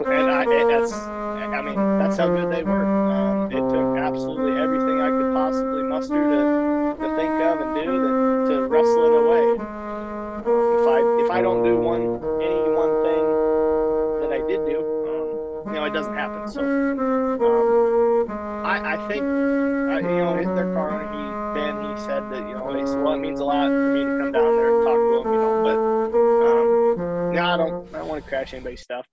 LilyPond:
\new Staff \with { instrumentName = "bassoon" } { \time 4/4 \tempo 4 = 69 c'8 ais8 gis4 g8 f8 g4 | c4 c'2 d'4 | dis'4 c'4 ais4 gis4 | ais4 ais,4 dis2~ |
dis2 gis4 cis'8 c'8 | ais4 gis4 cis'4 f8 fis8 | gis2 cis4 cis'4 | ais4 a4 ais4 f4 | }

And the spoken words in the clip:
yeah. and I that's I mean, that's how good they were. Um, it took absolutely everything I could possibly muster to to think of and do that to wrestle it away. And um, if I if I don't do one any one thing that I did do, um, you know, it doesn't happen. So um, I I think I you know hit their car owner. He Ben he said that you know he said, well it means a lot for me to come down there and talk to him. You know, but um, no, I don't I don't want to crash anybody's stuff,